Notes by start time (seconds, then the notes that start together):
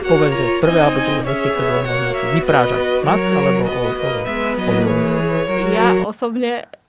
0.00 A#3 F#4 C#5 F#5
0.31 F4 A#5
0.62 C4 D#4 D#5 G#5
1.23 C#4 G#4 C#5 E5
1.54 B3
1.84 A#3 F#4 F#5
2.14 E5
2.40 B3 B4
2.47 D#5
3.03 F#3 A#4 C#5
3.65 B3 B4 D#5
3.95 A#3
4.24 G#3 B3 E5
4.57 F#3 D#5
4.85 E3 G#4 C#5
5.45 F#3 F#4 A#4